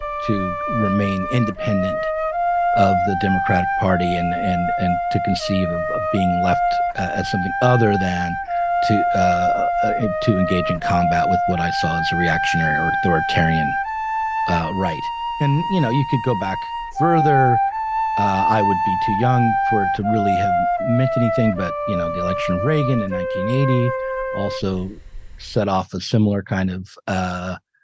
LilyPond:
\new Staff \with { instrumentName = "flute" } { \time 4/4 \tempo 4 = 78 d''2 dis''4 f''4 | g''4 f''2 dis''4 | f''4 g''2 f''4~ | f''4 dis''4 f''4 g''4~ |
g''2 a''4 ais''4~ | ais''2 g''4 a''4~ | a''4 g''4 f''4 e''4 | d''2 c''2 | }